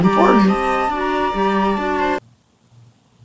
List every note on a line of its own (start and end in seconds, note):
0.00 0.44 G3
0.00 0.89 G4
0.00 0.47 D5
0.00 0.46 A#5
0.46 0.88 C4
0.46 0.90 D#5
0.46 0.99 A5
0.88 1.32 D4
0.88 1.32 F#4
0.88 1.99 D5
0.99 1.75 A#5
1.32 1.77 G3
1.32 1.76 G4
1.75 2.19 D4
1.75 2.19 F#4
1.75 2.19 A5
1.99 2.19 C5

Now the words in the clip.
important.